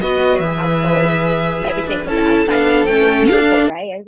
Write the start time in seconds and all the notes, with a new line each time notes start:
0.00 B3 F#4 B4 D#5
0.39 E3 G#4 E5
1.68 E4
1.86 D4
2.05 C#4 E4 A4 A5
2.46 B3 D4 F5
2.85 A3 C#4 G5
3.26 D4 F5